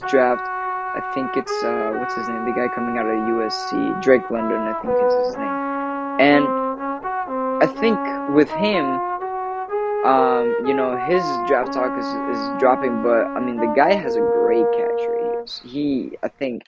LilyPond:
\new Staff \with { instrumentName = "trombone" } { \time 4/4 \tempo 4 = 124 fis'2. gis'4 | fis'1~ | fis'4 e'4 b4 cis'4~ | cis'4 c'4 cis'8 fis'8 c'4 |
cis'4. dis'8 f'4 fis'4 | gis'4 ais'4 gis'8 fis'8 f'4 | cis'1 | d'8 dis'8 ais2. | }